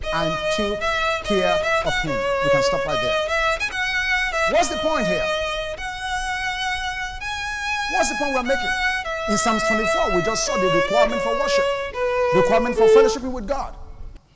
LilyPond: \new Staff \with { instrumentName = "violin" } { \time 4/4 \tempo 4 = 146 dis''2 e''4 dis''4 | e''8 fis''8 cis''2 dis''4 | e''8. gis''16 fis''4. e''8 dis''4~ | dis''2 fis''2~ |
fis''4. gis''2~ gis''8~ | gis''8 fis''4. e''2~ | e''4. cis''4 d''8 cis''4~ | cis''4 b'2 a'4 | }